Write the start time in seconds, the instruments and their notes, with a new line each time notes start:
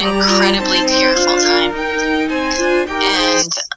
0.00 cello G3, viola G4, violin D5 A#5
0.28 viola F4
0.57 cello C4, viola D#4, violin C5 A5
0.87 violin G5
1.13 cello D4, viola F4, violin F5
1.43 violin A#4
1.71 cello D#4, viola D#4, violin G5
2.28 cello C4, violin C5 G#5
2.57 cello D4, viola F4
2.86 cello D#4, viola G4, violin A#4 G5
3.15 viola G#4, violin C5